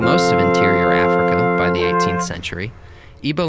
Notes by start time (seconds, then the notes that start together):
0.00 F3 C4 A4 F5
1.80 F4 C5